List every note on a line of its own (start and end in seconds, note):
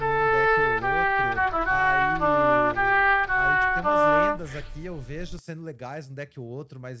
0.00 0.81 A4
0.81 1.35 G4
1.35 1.49 F#4
1.51 1.65 E4
1.65 2.19 F#4
2.19 2.73 D4
2.75 3.27 G4
3.27 3.82 F#4
3.82 4.37 D4